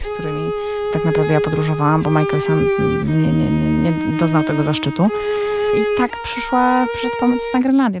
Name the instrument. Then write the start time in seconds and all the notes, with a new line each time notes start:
violin
0.02 G#4
2.03 G4
3.06 D#4
5.07 G#4
6.09 A#4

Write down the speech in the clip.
z którymi tak naprawdę ja podróżowałam, bo Michael sam nie, nie, nie, nie doznał tego zaszczytu. I tak przyszła, przyszedł pomysł na Grenlandię,